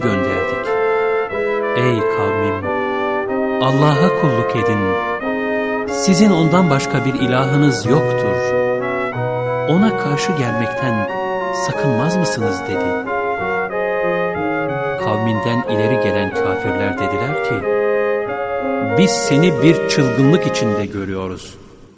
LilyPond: <<
  \new Staff \with { instrumentName = "trumpet" } { \time 4/4 \tempo 4 = 92 e''4 f''4 e''8 d''8 c''4 | d''4 dis''2 d''4 | dis''4 f''2 fis''4 | dis''4. e''8 fis''2 |
gis''4 ais''4 gis''4 fis''4 | f''4 dis''4 f''8 fis''8 ais''4 | gis''4 fis''4 f''4 dis''4 | f''2 dis''2 | }
  \new Staff \with { instrumentName = "horn" } { \time 4/4 c''2 b'4 a'4 | g'2 c''4 ais'4 | gis'2. ais'4 | fis'2 b'4 ais'4 |
cis''2~ cis''8 c''8 ais'4 | gis'8 ais'8 c''4 cis''2 | c''4 ais'4 gis'8 ais'8 c''4 | cis''2. c''4 | }
  \new Staff \with { instrumentName = "trombone" } { \time 4/4 g'4 a'4 e'2 | d'4 dis'4 f'2 | dis'4 cis'2. | b4. cis'8 dis'8 e'8 fis'4~ |
fis'8 f'8 fis'8 f'8 dis'4 cis'8 dis'8 | f'8 fis'8 gis'2 fis'8 f'8 | dis'4 cis'8 dis'8 f'8 g'8 gis'4~ | gis'4 ais'2 gis'4 | }
  \new Staff \with { instrumentName = "tuba" } { \time 4/4 c'8 b8 a4 gis4 a4 | b4 c'4 a4 ais4 | c'4 cis'4 cis4 fis4 | b,4 b4 b,4 fis4 |
cis'4 fis4 gis4 ais8 c'8 | cis'8 fis4 f8 dis8 cis8 fis4 | gis4 ais8 c'8 cis'4 gis4 | cis'8 c'8 ais8 gis8 g4 gis4 | }
>>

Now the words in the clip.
gönderdik. Ey kavmim! Allah'a kulluk edin. Sizin ondan başka bir ilahınız yoktur. Ona karşı gelmekten sakınmaz mısınız dedi.'' Kavminden ileri gelen kafirler dediler ki, biz seni bir çılgınlık içinde görüyoruz